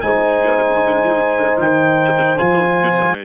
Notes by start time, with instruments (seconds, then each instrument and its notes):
0.00 tuba G#3, trombone D#4, horn C5, trumpet G#5
1.58 tuba D#3, trumpet G5
2.37 tuba F3, trombone F4, trumpet G#5